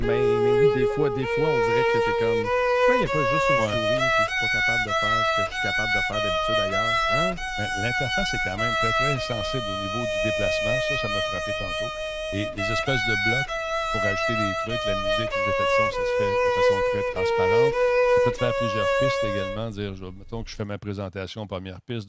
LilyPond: \new Staff \with { instrumentName = "violin" } { \time 4/4 \tempo 4 = 98 gis'2 ais'2 | b'4 cis''4 dis''8 e''8 fis''4 | e''4 fis''4 dis''4 e''4 | fis''2 e''4 dis''4~ |
dis''1~ | dis''8 e''8 fis''4 e''2 | dis''4 cis''4 b'2 | ais'4 b'4 cis''2 | }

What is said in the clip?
Mais, mais oui, des fois, des fois, on dirait que tu es comme, pourquoi il n'y a pas juste une Ouais. souris puis je suis pas capable de faire ce que je suis capable de faire d'habitude ailleurs? Hein? Mais l'interface est quand même très, très sensible au niveau du déplacement. Ça, ça m'a frappé tantôt. Et les espèces de blocs pour ajouter des trucs, la musique, les effets de son, ça se fait de façon très transparente. Tu peux te faire plusieurs pistes également. Dire, mettons que je fais ma présentation, première piste.